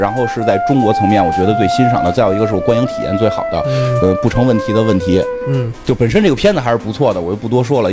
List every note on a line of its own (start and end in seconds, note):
0.00 0.36 G5
0.37 0.73 F5
0.74 1.43 G5
1.43 2.15 F5
2.16 2.52 E5
2.52 2.84 D5
2.84 3.56 E5
3.56 4.27 D5
4.32 4.97 C5
4.97 5.69 B4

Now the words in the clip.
然后是在中国层面，我觉得最欣赏的。再有一个是我观影体验最好的，呃，不成问题的问题。嗯，就本身这个片子还是不错的，我就不多说了。